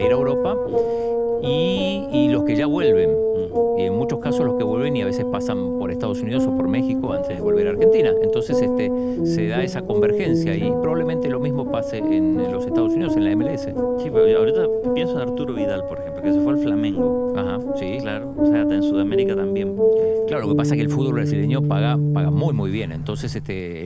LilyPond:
\new Staff \with { instrumentName = "tuba" } { \time 4/4 \tempo 4 = 85 b4 ais4 b8 cis'8 d'4 | a4 ais4 b2~ | b4 c'4 cis'8 gis8 a4 | b4 e8 fis8 gis8 e8 b4~ |
b8 cis'8 dis'8 b8 e'8 dis'8 cis'8 b8 | a4 b4 cis'4 d'4 | b4 cis'4 d'4 g4 | a4 d2. | }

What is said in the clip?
ir a Europa, y, y los que ya vuelven. Mm. Y en muchos casos los que vuelven y a veces pasan por Estados Unidos o por México antes Sí. de volver a Argentina. Entonces este, se da esa convergencia y probablemente lo mismo pase en, en los Estados Unidos, en la MLS. Sí, pero ahorita pienso en Arturo Vidal, por ejemplo, que se fue al Flamengo. Ajá, sí. Claro, o sea, hasta en Sudamérica también. este, Claro, lo que pasa es que el fútbol brasileño paga, paga muy, muy bien. Entonces, este,